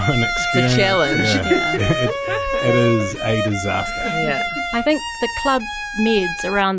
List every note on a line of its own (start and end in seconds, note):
0.00 0.70 F5
0.71 1.41 F#5
1.42 1.77 F5
1.79 2.09 D#5
2.09 3.14 C#5
3.15 3.50 D#5
3.50 4.89 F5
4.89 5.59 A#5
5.59 6.62 G#5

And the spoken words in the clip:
and experience, challenge. yeah, Yeah. it, it is a disaster. Yeah. I think the club meds around